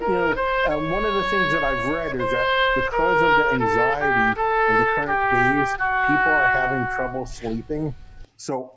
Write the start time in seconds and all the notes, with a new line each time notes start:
0.00 A#4
0.35 C5
0.69 C#5
2.18 C5
2.92 A#4
3.59 A4
3.99 G4
4.35 A4
5.06 G4
5.78 F#4